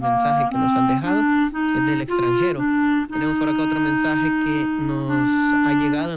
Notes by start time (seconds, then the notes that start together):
0.00 A#3
0.50 C4
1.02 D4
1.51 D#4
2.08 F4
2.55 D4
3.09 D#4
5.05 D4